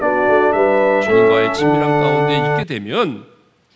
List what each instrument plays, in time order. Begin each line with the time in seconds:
0.00 tuba B3, trombone D4, horn F#4, trumpet D5
0.28 tuba A3
0.52 tuba G3, horn B4, trumpet E5
1.05 tuba A3, trombone C#4, horn A4
1.57 tuba D3, trombone D4, trumpet F#5